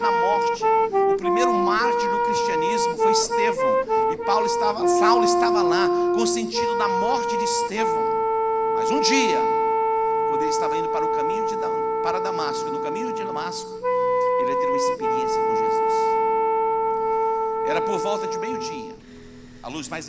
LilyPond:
\new Staff \with { instrumentName = "saxophone" } { \time 4/4 \tempo 4 = 101 ais'4 a'8 g'8 f'4 ais'4~ | ais'4 a'8 ais'8 c''8 a'8 ais'4 | f'2. ais'4~ | ais'4 a'2.~ |
a'1~ | a'2.~ a'16 b'8.~ | b'4~ b'16 a'2~ a'8.~ | a'1 | }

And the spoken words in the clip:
na morte. O primeiro mártir do cristianismo foi Estevão, e Paulo estava, Saulo estava lá, consentindo na morte de Estevão. Mas um dia, quando ele estava indo para o caminho de para Damasco, no caminho de Damasco, ele vai ter uma experiência com Jesus. Era por volta de meio-dia, a luz mais